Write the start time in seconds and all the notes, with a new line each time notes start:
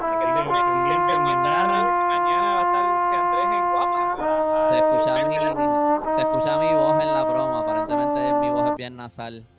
0.00 E4
0.48 F4
4.20 D#4
5.54 D4
6.04 D#4
7.88 D4